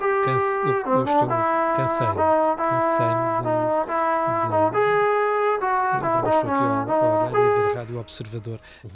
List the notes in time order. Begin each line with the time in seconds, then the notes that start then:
0.00 G4
0.85 C4
1.05 D4
1.29 E4
2.17 D#4
2.57 E4
3.44 D#4
3.87 E4
4.50 D#4
4.73 G#4
5.60 F#4
6.02 E4
6.25 D#4
6.45 C#4
6.87 D#4
7.33 G#4